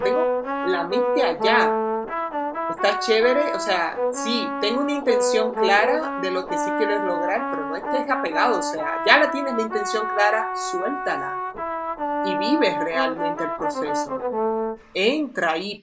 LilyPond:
\new Staff \with { instrumentName = "trombone" } { \time 4/4 \tempo 4 = 130 b4 cis'4 b4 a4~ | a8 e'8 d'8 e'8 fis'4 e'4~ | e'8 b8 cis'2 b4 | a8 b8 cis'4 d'2 |
cis'4 d'8 cis'8 d'4 e'4~ | e'4 fis'2.~ | fis'4 e'4 d'2 | c'8 d'8 e'8 d'16 c'16 d'8 c'16 b16 a4 | }